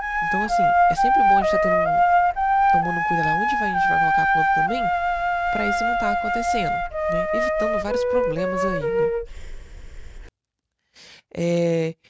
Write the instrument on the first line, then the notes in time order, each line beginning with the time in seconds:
flute
0.00 G#5
0.47 F5
0.96 G5
1.41 D#5
1.85 F5
2.35 G5
2.82 G#5
3.74 G5
4.67 F5
6.90 D#5
7.87 B4
8.35 C#5
8.80 A#4